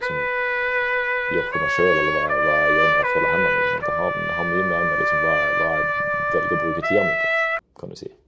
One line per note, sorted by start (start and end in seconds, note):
0.01 1.52 B4
1.52 2.28 C#5
2.29 3.03 D5
3.03 3.79 B4
3.81 6.81 D5
6.81 7.57 E5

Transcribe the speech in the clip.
liksom gjør for meg sjøl, eller hva jeg, hva jeg gjør når jeg folder hendene. ikke sant? Det har, har mye mer med liksom, hva, jeg, hva jeg velger å bruke tida mi på, kan du si.